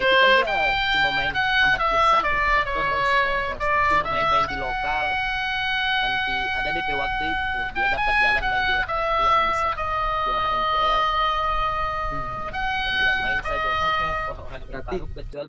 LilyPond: \new Staff \with { instrumentName = "oboe" } { \time 4/4 \tempo 4 = 134 c''4 g''2 fis''4 | e''4 d''4 cis''2 | d''4 e''4 fis''2~ | fis''1~ |
fis''4~ fis''16 g''8 gis''4 fis''4 e''16~ | e''4.~ e''16 dis''2~ dis''16~ | dis''1 | fis''2 dis''2 | }